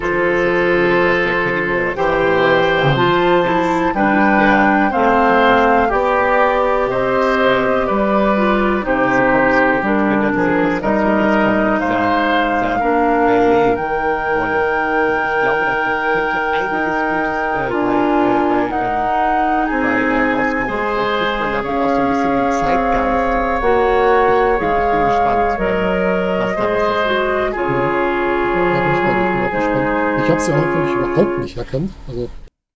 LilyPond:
<<
  \new Staff \with { instrumentName = "flute" } { \time 4/4 \tempo 4 = 61 c''2 g''4 a''4 | g''4 f''4 d''4 dis''4 | d''4 c''4 ais'4 dis''4 | f''2 g''2~ |
g''2 gis''4 fis''4 | gis''2 f''2 | fis''4 f''4 dis''2 | cis''2 c''4 cis''4 | }
  \new Staff \with { instrumentName = "oboe" } { \time 4/4 a'2 c''2 | b'4 c''4 g'4 c''4 | b'4 g'4. gis'8 ais'4 | c''4 ais'2.~ |
ais'1 | gis'4 c''4 cis''2~ | cis''2. c''4 | gis'1 | }
  \new Staff \with { instrumentName = "clarinet" } { \time 4/4 f'2 g'4 f'8 e'8 | d'4 c'4 g'2~ | g'8 f'8 dis'4 d'4 dis'4~ | dis'4 d'4 dis'2~ |
dis'2 f'4 dis'4~ | dis'4 gis'2. | fis'4 gis'4 ais'4 gis'8 fis'8 | f'2 dis'4 f'4 | }
  \new Staff \with { instrumentName = "bassoon" } { \time 4/4 f2 e4 f4 | g4 a4 b4 c'4 | g4 c4 g8 f8 g4 | gis4 ais4 dis2~ |
dis4 dis'4 d'4 dis'4 | c'4 gis4 cis'4 c'4 | ais4 gis4 fis4 gis4 | cis4 f8 fis8 gis4 cis4 | }
>>